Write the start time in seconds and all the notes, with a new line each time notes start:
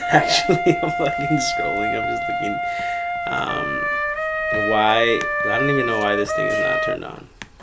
0.00 F5
3.47 D5
4.14 D#5
4.86 D5
6.27 D#5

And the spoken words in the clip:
Actually, I'm fucking scrolling. I'm just looking. Um, why? I don't even know why this thing is not turned on.